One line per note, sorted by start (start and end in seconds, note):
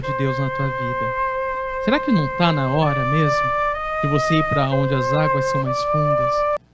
0.02 2.81 C5
2.81 3.74 D5
3.74 4.67 D#5
4.70 5.64 C5
5.65 6.57 D5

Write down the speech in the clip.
de Deus na tua vida. Será que não está na hora mesmo de você ir para onde as águas são mais fundas?